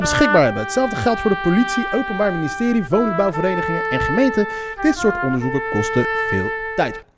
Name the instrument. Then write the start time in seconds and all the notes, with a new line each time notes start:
oboe
0.00 D4
0.41 G4
2.90 E4
3.32 A4
4.76 G4
4.95 F4
5.40 A4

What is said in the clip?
beschikbaar hebben. Hetzelfde geldt voor de politie, openbaar ministerie, woningbouwverenigingen en gemeenten. Dit soort onderzoeken kosten veel tijd.